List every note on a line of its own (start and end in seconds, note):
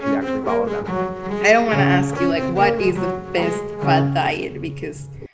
0.00 0.21 C#4
0.22 0.43 C4
0.47 0.66 A#3
0.66 0.87 G#3
0.88 1.29 F#3
1.29 1.71 G#3
1.72 2.14 C#3
2.15 2.35 C#4
2.35 2.56 C4
2.57 2.77 A#3
2.77 2.96 G#3
2.96 3.38 F#3
3.41 3.82 G#3
3.82 4.24 C#3